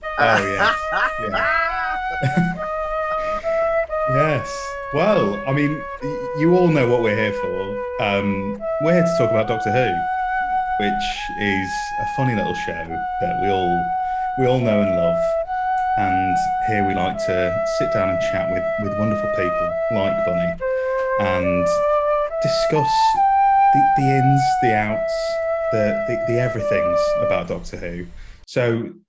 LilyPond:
\new Staff \with { instrumentName = "flute" } { \time 4/4 \tempo 4 = 70 dis''4. e''8 fis''4 dis''4 | e''8 dis''8 cis''2 b'4~ | b'2 e''4 fis''4~ | fis''4 gis''2 fis''4~ |
fis''4 e''4 fis''2 | e''2 dis''4 e''4 | c''4 d''4 e''8 a''8 g''4 | fis''4 e''2 d''4 | }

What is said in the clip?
oh yes. Yeah. yes. Well, I mean, you all know what we're here for. Um, we're here to talk about Doctor Who, which is a funny little show that we all we all know and love. And here we like to sit down and chat with with wonderful people like Bunny, and discuss the the ins, the outs, the the, the everythings about Doctor Who. So